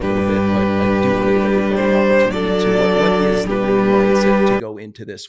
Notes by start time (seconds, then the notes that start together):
0.00 G2 D4 G4 B4
1.15 G3
1.75 C5
2.28 F#3 A4 D5
3.45 G3 G4 B4